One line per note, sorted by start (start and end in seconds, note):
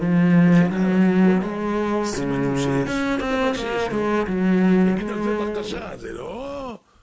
0.00 0.70 F3
0.70 1.41 F#3
1.41 2.13 G#3
2.16 2.87 C#3
2.87 3.19 C#4
3.19 3.55 C4
3.55 3.90 A#3
3.90 4.26 G#3
4.27 4.98 F#3
4.98 5.70 G#3